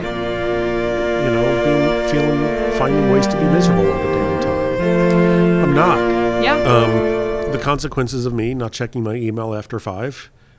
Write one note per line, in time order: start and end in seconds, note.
0.00 0.95 A#2
0.00 4.78 A#3
0.00 2.86 F4
0.00 3.82 D5
0.98 2.39 A#3
2.39 2.87 A3
2.87 3.35 G3
2.87 4.77 G4
3.35 3.83 F3
3.82 4.78 D#3
3.82 5.72 C5
4.77 5.72 F3
4.77 5.69 A3
4.77 7.63 F4
5.69 7.63 A#2
5.69 6.64 A#3
5.69 7.65 D5
6.66 7.62 A3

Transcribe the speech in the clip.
you know, being, feeling, finding ways to be miserable all the damn time. I'm not. Yeah. Um, the consequences of me not checking my email after five